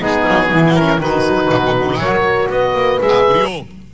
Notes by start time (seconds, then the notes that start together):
0.00 G#3 B3 D#4 G#4
0.27 F#3
0.50 E3 E4
0.75 C#4 A#4
0.98 D#3 D#4 F#4 B4
1.50 B2
1.98 F#3 F#4 A#4 C#5
2.49 B3 B4 D#5
2.74 A#3
2.99 G#3 G#4 E5